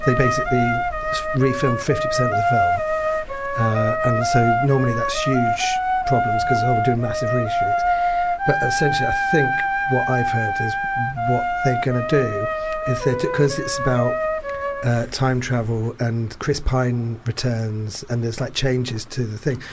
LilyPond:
\new Staff \with { instrumentName = "flute" } { \time 4/4 \tempo 4 = 129 dis''4 f''4 dis''4 cis''4 | dis''4 f''4 dis''4 cis''4 | dis''4 f''4 cis''4 dis''8 f''8 | fis''4 f''2 dis''4 |
f''2 g''2~ | g''1 | f''4. dis''2~ dis''8 | b'4 cis''4 dis''4 cis''4 | }